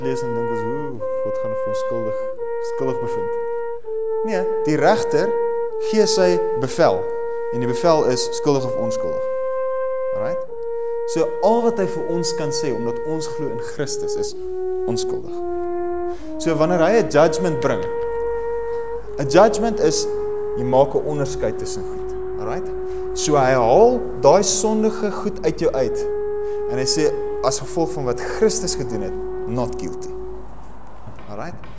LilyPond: \new Staff \with { instrumentName = "horn" } { \time 4/4 \tempo 4 = 63 ais'4 c''4. ais'4. | a'4 ais'4 a'4 ais'4~ | ais'4 c''2 ais'4~ | ais'2~ ais'8 gis'8 fis'4 |
f'4 dis'4 ais'2 | gis'2 fis'2~ | fis'2. gis'4~ | gis'4 fis'2. | }